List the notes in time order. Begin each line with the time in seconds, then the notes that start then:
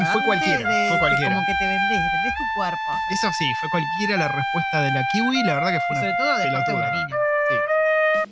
0.00 G5
0.63 F5
1.21 G5
2.35 A5
4.15 G5
5.34 F5
7.11 D5
7.67 D#5